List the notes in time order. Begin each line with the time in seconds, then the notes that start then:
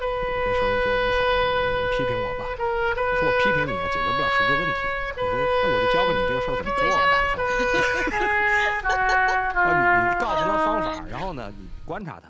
0.00 B4
2.58 A#4
2.95 B4
3.66 C#5
5.16 B4
6.65 C#5
7.37 B4
8.11 G#4
8.83 F#4
9.54 F4
10.26 D#4